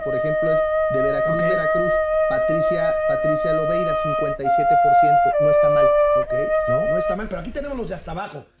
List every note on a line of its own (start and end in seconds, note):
0.00 4.38 D#5
4.43 5.32 F5
5.32 6.25 D5
6.26 7.18 D#5